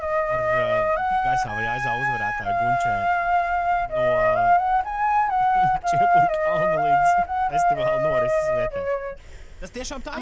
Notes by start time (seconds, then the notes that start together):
0.00 D#5
0.96 F#5
1.46 G#5
2.43 F5
3.89 D#5
4.35 F5
4.57 F#5
4.84 G#5
5.29 F#5
5.83 F5
6.28 D#5
6.76 F5
7.26 F#5
7.51 F5
7.75 D#5
8.70 C#5